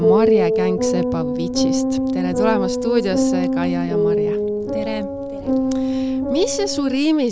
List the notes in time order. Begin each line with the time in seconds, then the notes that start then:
0.00 A3
0.78 B3
1.54 C4
2.32 B3
3.11 C4
3.88 G#3
4.66 C#4
5.46 C4
6.22 C#4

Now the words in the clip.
Marje Känksepa Vitšist. tere tulemast stuudiosse, Kaia ja Marje. tere. tere. mis see suriimi